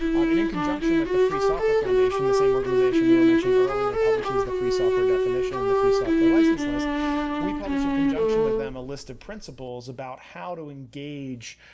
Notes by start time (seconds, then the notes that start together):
0.00 E4
0.53 D4
0.81 E4
1.05 F#4
1.30 G4
1.59 A4
1.84 F#4
2.10 G4
2.65 F#4
2.91 E4
3.42 F#4
3.68 G#4
3.94 A4
4.24 G4
4.46 F#4
5.52 G4
6.06 E4
6.56 D4
7.66 C#4
8.15 A3